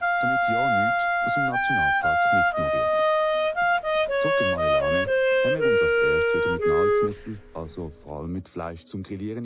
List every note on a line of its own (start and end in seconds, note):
0.00 1.51 F5
1.51 2.02 G5
2.02 2.52 F5
2.52 3.54 D#5
3.54 3.80 F5
3.82 4.07 D#5
4.08 4.56 C#5
4.56 4.81 D#5
4.81 5.06 C#5
5.06 5.57 C5
5.58 6.58 A#4
6.58 7.09 G#4